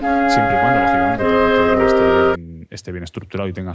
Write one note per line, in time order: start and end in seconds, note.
0.00 1.18 C#4
0.00 1.19 C#4
0.00 1.18 G#4
0.00 1.16 F5
1.16 2.36 C4
1.16 1.76 G#4
1.16 1.76 C5
1.16 2.34 D#5
1.76 2.35 G4
1.76 2.36 A#4